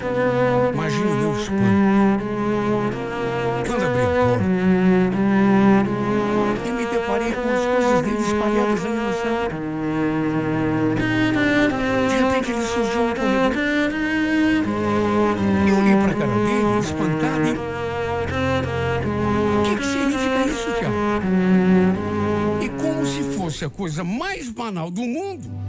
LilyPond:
\new Staff \with { instrumentName = "cello" } { \time 4/4 \tempo 4 = 82 b4 gis4 g4 gis4 | ais4 b4 fis4 g4 | gis4 ais4 b4 gis4 | ais4 dis2 dis'8 d'8 |
c'4 ais4 c'8 d'8 dis'4 | gis4 g4 gis4 dis4 | ais4 c'8 ais8 gis4 cis'8 c'8 | ais8 gis8 fis4 gis4 cis4 | }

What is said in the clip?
Imagine o meu espanto. Quando abri a porta e me deparei com as coisas dele espalhadas ali na sala. De repente ele surgiu no corredor olhei para a cara dele, espantado, e. O que, que significa isso, Tiago? E como se fosse a coisa mais banal do mundo,